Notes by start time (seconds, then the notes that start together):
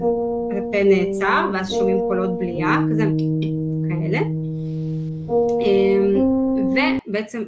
0.00 A#3
0.84 G3
1.71 A#3
2.54 D#3
5.28 A#3
6.14 C4